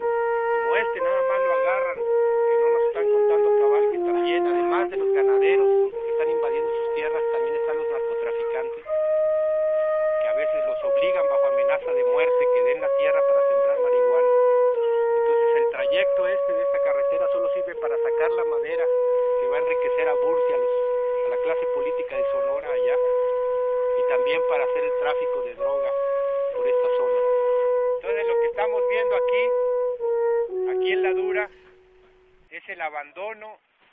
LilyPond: \new Staff \with { instrumentName = "horn" } { \time 4/4 \tempo 4 = 61 ais'4 c''4 ais'4 gis'4 | f'4 g'4 ais'2~ | ais'4 dis''2 cis''4 | b'4 cis''4 b'4 ais'4 |
cis''2 ais'4 b'4~ | b'2~ b'8 cis''8 b'4~ | b'2 cis''4 b'4~ | b'8 ais'8 b'4. ais'8 fis'4 | }